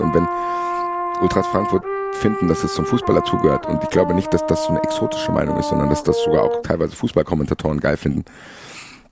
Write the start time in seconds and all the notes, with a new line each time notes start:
0.00 F4
1.82 G4
3.01 F4
3.62 D#4
3.94 D4
4.22 D#4
5.43 D4
6.03 A#3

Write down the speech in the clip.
Und wenn Ultras Frankfurt finden, dass das zum Fußball dazugehört. Und ich glaube nicht, dass das so eine exotische Meinung ist, sondern dass das sogar auch teilweise Fußballkommentatoren geil finden.